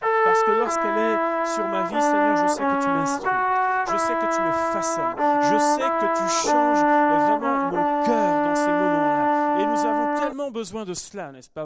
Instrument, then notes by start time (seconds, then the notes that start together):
trombone
0.02 A4
0.66 E4
1.92 D4
2.57 C#4
3.24 F#4
3.87 E4
5.17 D4
5.80 E4
6.46 D4
7.40 C#4
7.74 D4